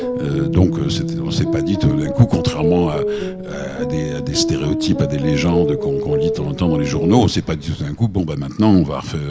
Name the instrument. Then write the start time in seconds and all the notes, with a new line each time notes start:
tuba
0.00 B3
0.30 E3
1.44 E4
1.73 D#4
2.04 C#4
2.31 B3
2.59 A3
2.92 G#3
3.18 F#3
3.75 B3
4.33 E4
4.61 D#4
4.93 C#4
5.21 B3
5.51 A3
5.77 G#3
6.07 A3
6.36 F#3
6.64 B3
6.93 G#3